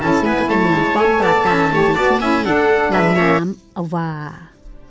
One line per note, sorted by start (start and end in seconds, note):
0.00 0.24 C#4
0.00 0.97 E4
0.00 0.25 A4
0.00 0.25 A5
0.24 0.48 B3
0.24 0.49 B4
0.24 0.49 G#5
0.48 0.72 A3
0.48 1.23 C#5
0.48 0.98 A5
0.73 0.98 G#3
0.97 1.18 A3
0.97 1.70 A4
0.97 1.22 G#5
1.18 1.43 B3
1.18 1.46 D5
1.18 2.20 A5
1.46 1.71 C#4
1.46 1.70 E5
1.71 1.95 A3
1.71 1.95 G4
1.71 1.95 C#5
1.95 2.20 B3
1.95 2.19 F#4
1.95 2.19 D5
2.20 2.44 C#4
2.20 2.44 E4
2.20 2.44 E5
2.20 2.44 G#5
2.44 2.93 D4
2.44 3.17 D4
2.44 2.91 A4
2.44 2.92 F#5
2.91 3.18 G#3
2.91 3.15 B4
2.91 3.39 E5
3.15 3.39 A#3
3.15 3.39 C#4
3.15 3.39 C#5